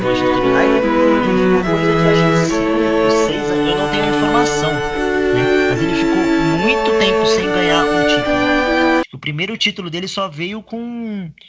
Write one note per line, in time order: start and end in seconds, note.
0.00 0.41 B3
0.00 0.41 D#4
0.00 0.82 F#4
0.00 1.62 B4
0.41 0.82 A3
0.41 0.81 C#4
0.81 1.23 G#3
0.81 1.63 B3
0.81 1.23 E4
1.24 1.65 F#3
1.24 1.65 F#4
1.62 2.49 E3
1.62 3.27 E4
1.62 2.47 G#4
1.62 2.44 E5
2.49 3.29 A3
2.49 6.60 A4
2.49 3.31 C#5
3.27 4.93 D3
3.27 4.91 D4
3.27 5.36 F#5
4.95 5.76 D4
4.95 5.76 F#4
5.36 5.75 G5
5.75 6.58 C#4
5.75 6.58 E4
5.75 7.40 A5
6.59 7.41 A3
6.59 8.23 A4
6.59 7.41 C#5
7.41 8.23 D4
7.41 9.03 D5
7.41 8.24 F#5
8.24 9.03 B3
8.24 8.65 D4
8.24 9.03 G5
8.66 9.03 E4